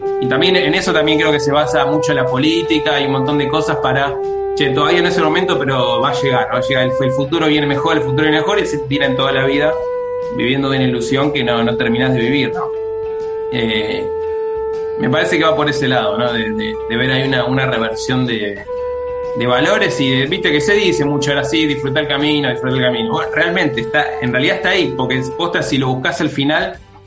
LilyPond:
\new Staff \with { instrumentName = "horn" } { \time 4/4 \tempo 4 = 74 g'4 a'4 b'4 a'4~ | a'4 g'2 c''8 b'8 | c''4 a'2 b'4~ | b'4 a'2.~ |
a'1~ | a'2. b'4~ | b'4 a'2.~ | a'1 | }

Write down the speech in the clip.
Y también en eso también creo que se basa mucho la política y un montón de cosas para che, todavía en ese momento, pero va a llegar, va a llegar, el, futuro viene mejor, el futuro viene mejor y se tira en toda la vida viviendo de una ilusión que no, no terminas de vivir, ¿no? Eh, me parece que va por ese lado, ¿no? De, ver ahí una, una reversión de, de valores y de, viste que se dice mucho ahora sí, disfrutar el camino, disfrutar el camino. Realmente está, en realidad está ahí, porque posta si lo buscas al final,